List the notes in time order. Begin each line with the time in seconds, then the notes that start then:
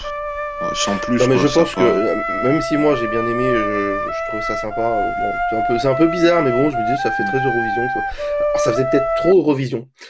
0.02 D5
1.74 E5
2.91 D5
4.07 E5
4.69 F5
5.83 E5
6.71 F5
6.97 G5
8.17 D5
8.75 E5